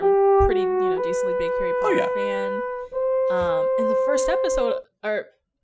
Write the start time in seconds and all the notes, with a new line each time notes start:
0.00 G4
0.49 F#4
0.96 B4
2.92 C5